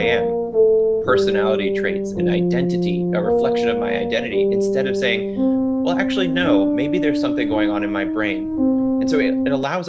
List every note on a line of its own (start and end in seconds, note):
0.00 0.52 A#3
0.52 1.05 A3
1.08 2.15 G3
2.16 3.22 F3
3.22 4.30 A#3
4.31 5.36 G3
5.36 6.43 C4
6.43 7.50 D4
7.51 8.57 D#4
8.57 9.63 C4